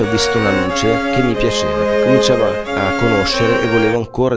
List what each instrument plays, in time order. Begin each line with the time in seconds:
0.00 cello A#3, viola A#4, violin C#5 F#5
0.38 cello C4
0.66 cello C#4, viola G#4, violin F5
1.33 cello G#3, violin C5 D#5
2.64 cello C#4, violin C#5 F5
3.30 cello C4, viola A#4, violin G5
3.64 cello A#3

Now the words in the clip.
e ho visto una luce che mi piaceva, che cominciava a conoscere e volevo ancora